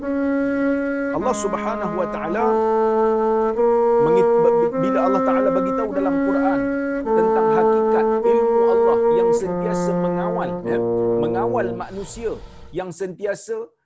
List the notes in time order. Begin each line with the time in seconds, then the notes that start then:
0.00 C#4
1.19 G#3
2.36 A3
3.55 A#3
4.71 C4
5.89 C#4
7.04 A3
8.21 A#3
9.44 F3
10.61 A#2